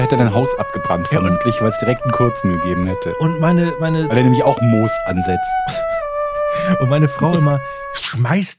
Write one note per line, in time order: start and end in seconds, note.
0.00 0.28 A4
0.30 0.56 B4
0.56 1.12 C#5
1.12 1.70 D5
1.70 1.98 E5
1.99 2.28 D5
2.28 2.85 C#5
2.86 4.00 B4
4.00 4.56 A4
4.56 5.13 E5
5.15 5.72 F#5
5.72 6.01 E5
6.01 6.85 D5
6.85 7.99 C#5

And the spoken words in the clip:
hätte er dein Haus abgebrannt, Ja, vermutlich, weil es direkt einen kurzen gegeben hätte. Und meine, meine, Weil er nämlich auch Moos ansetzt. Und meine Frau immer, schmeiß